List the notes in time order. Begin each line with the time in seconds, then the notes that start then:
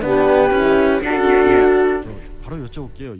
0.00 B3 D4 G4 B4
0.50 C#4 E4
1.01 D4 F#4 A4